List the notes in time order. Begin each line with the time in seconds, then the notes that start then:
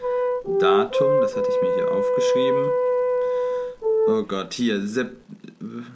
0.00 B4
0.44 G4
0.90 C5
1.32 B4
3.81 A4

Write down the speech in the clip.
Datum, das hatte ich mir hier aufgeschrieben. Oh Gott, hier, Sep